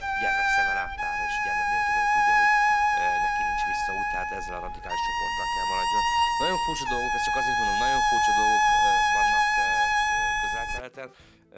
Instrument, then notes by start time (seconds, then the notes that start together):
violin
0.00 G5
0.97 G#5
4.89 A#5
6.85 G#5